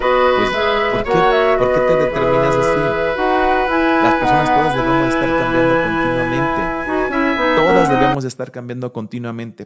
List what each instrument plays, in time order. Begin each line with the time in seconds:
0.00 bassoon B3, clarinet F#4, oboe B4, flute D#5
0.51 bassoon G#3, clarinet G#4, flute E5
1.04 bassoon A#3, clarinet F#4, oboe C#5, flute F#5
1.31 flute E5
1.57 bassoon B3, oboe B4, flute D#5
2.10 bassoon E3, clarinet G#4, flute E5
3.14 bassoon D#4, clarinet F#4, flute F#5
3.67 bassoon E4, clarinet E4, flute G#5
4.18 clarinet B3, bassoon D#4, flute F#5
4.72 clarinet E4, bassoon E4, flute G#5
5.26 bassoon E3
6.34 bassoon E4
6.85 bassoon D#4, clarinet F#4
7.08 bassoon C#4, clarinet E4, oboe E5
7.35 bassoon B3, clarinet D#4
7.63 bassoon A#3, clarinet C#4, flute F#5
7.86 bassoon C4, clarinet D#4, oboe D#5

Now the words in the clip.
pues, ¿por qué, ¿por qué te determinas así? Las personas todas debemos estar cambiando continuamente. Todas debemos estar cambiando continuamente.